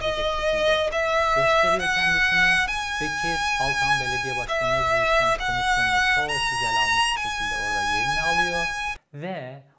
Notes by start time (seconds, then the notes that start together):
0.00 D#5
0.92 E5
1.79 F#5
2.67 G#5
4.48 E5
5.39 F#5
6.28 A#5
7.16 G#5